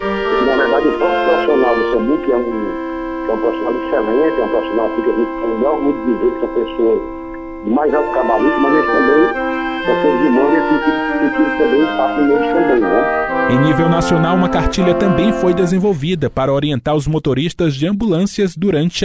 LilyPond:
<<
  \new Staff \with { instrumentName = "flute" } { \time 4/4 \tempo 4 = 122 d''4. dis''8 f''4 g''4~ | g''1~ | g''1~ | g''1 |
a''2 g''2 | a''2 g''2 | f''2 dis''4 c''4 | ais'8 a'8 g'8 a'8 f'2 | }
  \new Staff \with { instrumentName = "oboe" } { \time 4/4 ais'2 c''4 d''4 | c''1~ | c''1~ | c''1~ |
c''4 d''2 c''4~ | c''4 ais'2 c''4~ | c''4 ais'8 gis'8 g'2~ | g'8 f'4 e'8 c'2 | }
  \new Staff \with { instrumentName = "clarinet" } { \time 4/4 g'4 f'2.~ | f'4 e'2.~ | e'1~ | e'1 |
f'2. e'4 | f'2 dis'2~ | dis'4 d'4 ais4 c'4~ | c'2 a2 | }
  \new Staff \with { instrumentName = "bassoon" } { \time 4/4 g8 a8 ais4 a4 ais4 | c'1~ | c'1~ | c'1 |
f'8 e'8 d'8 c'8 ais4 c'4 | f4 d'4 dis'8 d'8 c'8 ais8 | gis4 ais4 dis4 e4 | f4 c4 f2 | }
>>